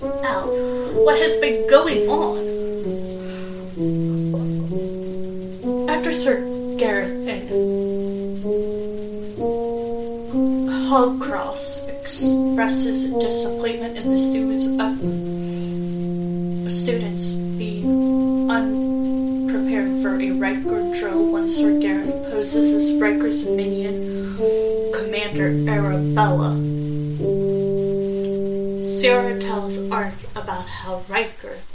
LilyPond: \new Staff \with { instrumentName = "tuba" } { \time 4/4 \tempo 4 = 64 cis'8 b8 a4 gis4 fis4 | e4 fis4 b2 | g4 gis4 ais4 c'4 | cis'4 c'4 ais4 c'4 |
f2. c'4~ | c'2 f'8 e'8 d'8 cis'8 | d'4 g4 a4 d4~ | d4 g2. | }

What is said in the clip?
out what has been going on. After Sir Gareth and Hogcross expresses disappointment in the students up students being unprepared for a Riker drill when Sir Gareth poses as Riker's minion, Commander Arabella. Sarah tells Arc about how Riker